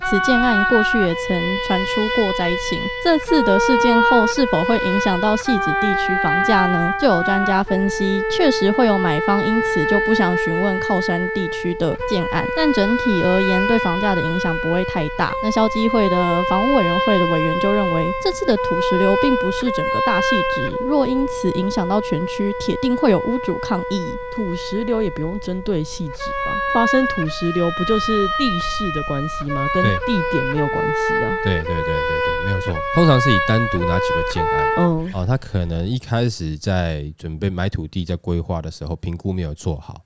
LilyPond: \new Staff \with { instrumentName = "oboe" } { \time 4/4 \tempo 4 = 55 fis'4 b'2 ais'4 | b'4 g'4. fis'8 a'4~ | a'2. b'4~ | b'2 c''2~ |
c''4 b'4 c''4 b'4~ | b'1 | cis''4 dis''2 cis''8 b'8 | a'4 b'4 cis''4 b'8 a'8 | }